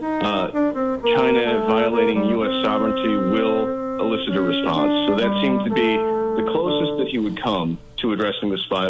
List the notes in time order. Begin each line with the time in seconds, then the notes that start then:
0.00 D#4
0.53 D4
0.73 C4
1.02 A#3
1.43 A3
1.91 A#3
2.13 G3
2.39 C4
4.26 C#4
4.74 D4
5.19 G3
5.68 A3
6.62 D3